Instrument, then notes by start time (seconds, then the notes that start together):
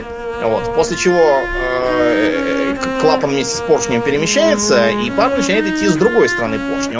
cello
0.00 A#3
0.88 F4
1.87 D#4
2.32 C#4
2.76 C4
3.22 A#3
4.15 G#3
5.07 C#4
5.51 D#4
5.99 F4
6.45 C#4